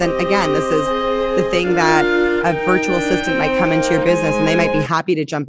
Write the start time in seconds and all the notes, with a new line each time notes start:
0.00 C4 G4 C5 D#5
0.85 G#4
1.63 D4 F4 A#4 F5
2.44 D#4 G5
2.85 D4
3.25 C4 C5
3.67 A#3
4.06 G#3 G#5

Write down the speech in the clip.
And again, this is the thing that a virtual assistant might come into your business and they might be happy to jump